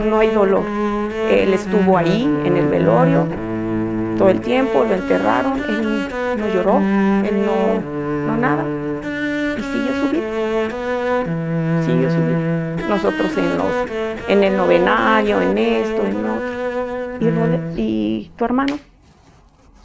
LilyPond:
\new Staff \with { instrumentName = "cello" } { \time 4/4 \tempo 4 = 108 a4 gis4 a8 gis8 fis8 e8 | d4 e4 a,2 | a4 cis'4 d'8 cis'8 b8 a8 | g4 a4 d2~ |
d16 d'4 cis'4 a4 b8.~ | b16 e2~ e8. e'8 dis'8 | cis'8 b8 a8 ais8 b4 c'8 b8 | a4 b2 e4 | }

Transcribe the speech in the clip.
No hay dolor. Él estuvo ahí en el velorio todo el tiempo, lo enterraron, él no lloró, él no, no nada, y siguió su vida. Siguió su vida. Nosotros en los, en el novenario, en esto, en otro. ¿Y, y tu hermano?